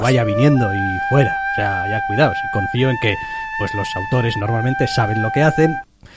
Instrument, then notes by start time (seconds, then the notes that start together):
flute
0.00 D5
0.55 G5
2.76 A5
4.44 G5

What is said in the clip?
me vaya viniendo y fuera. O sea, ya cuidados. Y confío en que pues los autores normalmente saben lo que hacen.